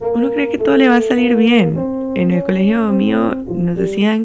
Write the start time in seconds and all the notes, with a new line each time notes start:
0.00 A#3
0.58 A3
1.16 A#3
1.75 C4
2.31 C#4
2.88 C4
3.48 F3
3.75 G3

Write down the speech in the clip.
Uno cree que todo le va a salir bien en el colegio mío nos decían